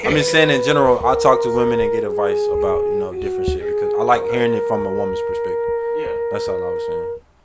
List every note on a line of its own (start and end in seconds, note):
0.00 1.00 B4
1.00 2.04 A#4
2.04 3.08 G#4
3.11 3.59 F#4
3.59 4.11 G#4
4.11 7.21 A#4